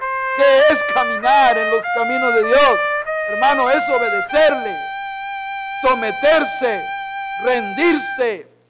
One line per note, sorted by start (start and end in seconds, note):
0.00 0.58 C5
0.58 1.20 D5
1.21 1.83 D#5
1.83 2.42 F5
2.42 3.03 D5
3.05 3.65 D#5
3.65 4.27 F5
4.28 8.24 G5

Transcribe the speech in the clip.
¿Qué es caminar en los caminos de Dios? Hermano, es obedecerle, someterse, rendirse,